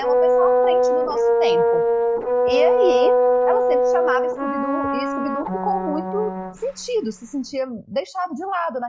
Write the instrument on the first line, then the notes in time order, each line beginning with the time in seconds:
trombone
0.00 B3
1.12 A#3
2.22 B3
4.35 C#4
5.47 F#3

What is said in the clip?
É uma pessoa à frente do nosso tempo. E aí, ela sempre chamava Scooby-Doo e Scooby-Doo ficou muito sentido, se sentia deixado de lado na